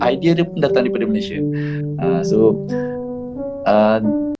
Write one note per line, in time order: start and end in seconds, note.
0.00 0.65 F#3
0.65 1.32 G3
1.32 2.00 D3
2.00 2.68 G3
2.68 3.36 B3
3.36 4.03 C#4
4.03 4.35 D4